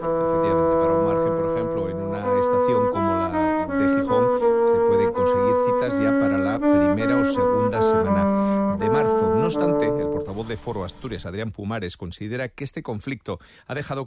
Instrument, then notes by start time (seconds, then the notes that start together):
bassoon
0.00 E3
2.22 B3
2.92 E4
3.32 D#4
3.67 C#4
4.06 B3
4.39 A#3
5.13 B3
5.85 C#4
6.60 D4
6.97 C#4
7.33 B3
7.72 A3
8.04 G3
8.78 A3
9.51 D3